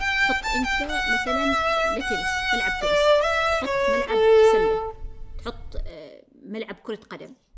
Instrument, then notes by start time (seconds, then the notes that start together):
violin
0.00 G5
0.43 A5
0.63 G5
0.88 F#5
1.26 E5
2.00 F#5
2.81 D5
3.21 E5
3.65 C#5
4.07 A4